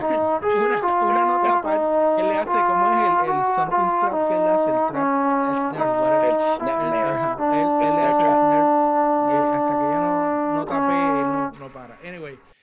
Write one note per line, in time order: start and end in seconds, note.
0.00 0.41 D#4
0.41 0.82 G#4
0.82 1.63 F4
1.63 2.45 D#4
2.46 3.26 F4
3.26 3.67 F#4
3.70 4.11 F4
4.11 4.92 D#4
4.92 5.75 C#4
5.78 6.59 D#4
6.59 7.37 E4
7.37 10.66 D4
10.70 11.53 C#4